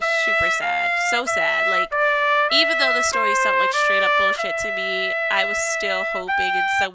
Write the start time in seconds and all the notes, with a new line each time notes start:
0.01 E5
0.61 F5
1.26 E5
1.91 D5
2.49 E5
3.12 C5
3.73 D5
4.37 E5
6.27 G5